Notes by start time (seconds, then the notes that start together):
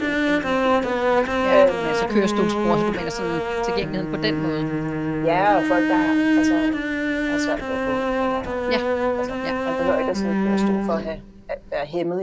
0.00 D4
0.42 C4
0.83 B3
1.26 C4
1.68 A#3
2.08 G#3
2.96 A#3
3.82 D#3
5.45 D#4
6.72 D4
7.60 C4
8.44 B3
9.28 C4
10.13 G3